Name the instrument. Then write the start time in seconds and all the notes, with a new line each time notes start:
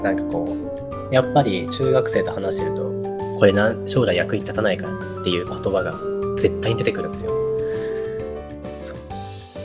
tuba
0.00 D4
0.62 C#4
1.18 B3
1.79 A3
2.42 G3
4.78 F#3
5.99 G3
7.21 A3